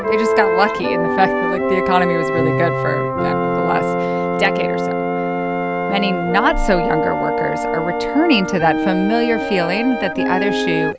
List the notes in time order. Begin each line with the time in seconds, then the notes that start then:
0.00 A3 E4 A4 C5
0.80 B3 D4 G4 D5
1.56 C4 E5
2.36 C3
3.15 F3 A4 F5
6.25 A#3 D4 A#4
8.58 D#4 G5
9.38 C#4
10.14 C4 G#4 G#5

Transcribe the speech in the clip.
They just got lucky in the fact that like the economy was really good for I don't know the last decade or so. Many not so younger workers are returning to that familiar feeling that the other shoe